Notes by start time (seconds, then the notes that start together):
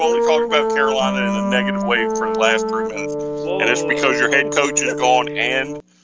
0.00 A#3
0.47 A3
0.99 G3
1.93 A3
2.91 D3